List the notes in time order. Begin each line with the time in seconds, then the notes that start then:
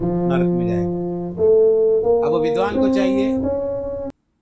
0.00 F3
1.37 A3
2.02 A#3
2.74 C4
3.42 C#4